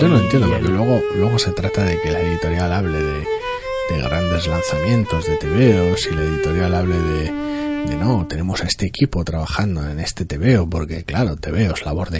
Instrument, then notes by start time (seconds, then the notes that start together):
violin
0.00 C#5
0.40 B4
0.59 F#4
0.80 G#4
1.61 A4
2.81 G4
3.23 A4
3.40 B4
3.60 C5
4.02 D5
4.42 C5
5.04 B4
5.22 A4
5.42 G4
5.62 A4
6.02 G4
6.85 F#4
7.24 D4